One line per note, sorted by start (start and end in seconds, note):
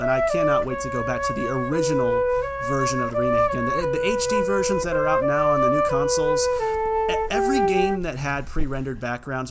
0.00 0.29 E5
0.29 0.64 D5
0.68 1.72 C#5
1.72 2.41 B4
2.41 3.11 C#5
3.13 3.48 D5
3.48 3.80 C#5
3.80 4.85 B4
4.90 5.21 C5
5.21 5.89 D5
5.89 6.59 B4
6.59 7.28 A4
7.31 8.00 G4